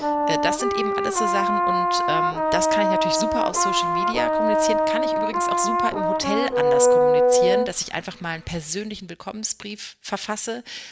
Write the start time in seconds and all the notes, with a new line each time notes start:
0.00 D4
0.59 G4
1.14 F4
2.34 D#4
3.55 F4
4.16 D#4
5.32 F4
5.94 D#4
6.21 C#4
6.50 B3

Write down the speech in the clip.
äh, das sind eben alles so Sachen und ähm, das kann ich natürlich super auf Social Media kommunizieren, kann ich übrigens auch super im Hotel anders kommunizieren, dass ich einfach mal einen persönlichen Willkommensbrief verfasse,